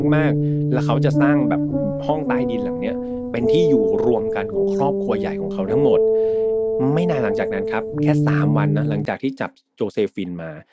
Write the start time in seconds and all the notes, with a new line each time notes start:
0.00 D3
1.12 D4
1.71 C#4
2.25 B3
3.41 A3
4.51 G3
5.66 A3
7.92 D3